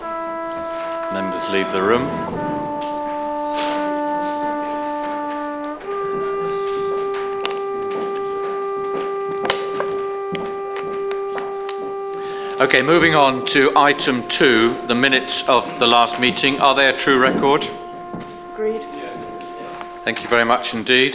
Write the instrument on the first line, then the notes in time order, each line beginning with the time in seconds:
trombone
0.00 E4
2.33 D4
5.81 G4
13.84 F4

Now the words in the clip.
members leave the room. Okay, moving on to item two, the minutes of the last meeting. Are they a true record? Agreed. Thank you very much indeed.